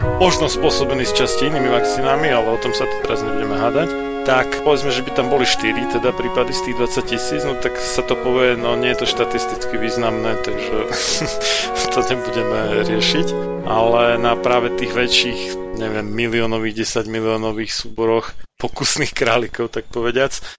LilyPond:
<<
  \new Staff \with { instrumentName = "flute" } { \time 4/4 \tempo 4 = 119 b'4 cis''4 dis''4 f''4 | fis''4 gis''4 f''2~ | f''2 fis''4 gis''4 | ais''2 dis''2~ |
dis''4 e''4 fis''4 dis''4~ | dis''2 e''4 fis''4 | dis''4 b'2 ais'4~ | ais'1 | }
  \new Staff \with { instrumentName = "viola" } { \time 4/4 fis'2 b'8 ais'8 gis'4 | ais'4 c''4 cis''2~ | cis''1~ | cis''2 b'2~ |
b'2 cis''4 b'4~ | b'2. cis''4 | b'4 gis'2 fis'4~ | fis'1 | }
  \new Staff \with { instrumentName = "horn" } { \time 4/4 dis'4 cis'4 gis'8 fis'8 f'8 dis'8 | cis'4 gis'2.~ | gis'2 cis'4 f'4 | fis'1~ |
fis'4 gis'4 fis'2~ | fis'2 gis'4 fis'4~ | fis'4 gis'4 cis'2~ | cis'1 | }
  \new Staff \with { instrumentName = "double bass" } { \time 4/4 b4 ais4 gis4 cis'8 c'8 | ais4 gis4 cis'2~ | cis'4. b8 ais4 cis'4 | fis2 b2 |
ais4 gis4 ais4 b4~ | b4 ais4 gis4 ais4 | b4 f2 fis4~ | fis1 | }
>>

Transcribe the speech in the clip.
možno spôsobený s časti inými vakcínami, ale o tom sa tu teraz nebudeme hádať, tak povedzme, že by tam boli 4 teda prípady z tých 20 tisíc, no tak sa to povie, no nie je to štatisticky významné, takže to nebudeme riešiť. Ale na práve tých väčších, neviem, miliónových, 10 miliónových súboroch pokusných králikov, tak povediac,